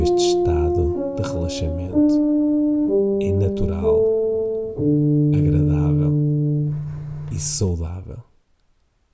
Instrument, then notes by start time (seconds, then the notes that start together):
tuba
0.00 F4
0.95 C#4
1.92 D4
2.87 G3
3.81 A3
4.78 D3